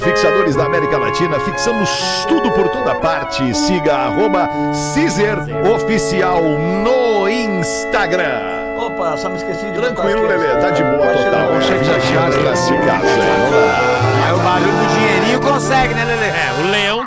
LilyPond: <<
  \new Staff \with { instrumentName = "trumpet" } { \time 4/4 \tempo 4 = 120 dis''4 cis''2 gis''4 | a''2 gis''8 fis''4.~ | fis''2. e''4~ | e''1~ |
e''1~ | e''4 f''4 g''4 e''4~ | e''4 a''4 g''4 f''4 | e''8 d''2.~ d''8 | }
  \new Staff \with { instrumentName = "horn" } { \time 4/4 c''4 gis'2 cis''4~ | cis''2. a'4~ | a'1~ | a'1~ |
a'1 | cis''4 d''2 c''4~ | c''2 ais'4 a'4 | g'8 f'2.~ f'8 | }
  \new Staff \with { instrumentName = "trombone" } { \time 4/4 gis'4 f'2. | fis'2 e'4 d'4~ | d'2. cis'4~ | cis'1~ |
cis'1 | a'2 g'2~ | g'4 f'8 e'8 d'4. b8 | cis'4 a2. | }
  \new Staff \with { instrumentName = "tuba" } { \time 4/4 gis4 cis2. | fis8 gis8 a8 b8 cis'4 d'4~ | d'4 d2 a4~ | a1~ |
a1~ | a4 d'8 c'8 b4 c'4 | c4 f4 g4 a4 | a,4 d2. | }
>>